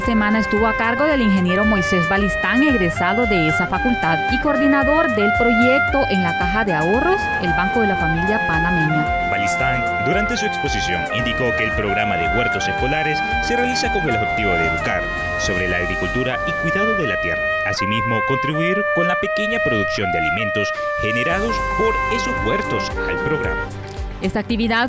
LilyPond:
\new Staff \with { instrumentName = "trumpet" } { \time 4/4 \tempo 4 = 81 c''2 d''4 dis''4 | f''4 g''4 dis''4 f''4 | g''4 gis''4 g''4 gis''4 | f''2 g''4 dis''4 |
f''4 g''2 f''4 | dis''2 d''4 dis''4 | c''4 d''4 dis''4 f''8 dis''8 | d''4 c''2 ais'4 | }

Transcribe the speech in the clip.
semana estuvo a cargo del ingeniero Moisés Balistán, egresado de esa facultad y coordinador del proyecto en la Caja de Ahorros, el Banco de la Familia Panameña. Balistán, durante su exposición, indicó que el programa de huertos escolares se realiza con el objetivo de educar sobre la agricultura y cuidado de la tierra. Asimismo, contribuir con la pequeña producción de alimentos generados por esos huertos al programa. Esta actividad